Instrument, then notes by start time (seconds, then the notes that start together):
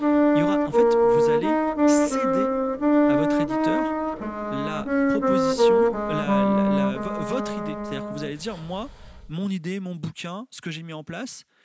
bassoon
0.00 D4
0.72 A#3
1.41 D#4
1.76 D4
2.09 C4
2.79 D4
3.47 D#4
4.20 G#3
4.84 C#4
5.21 C4
5.57 A#3
5.92 G#3
6.25 G3
6.93 G#3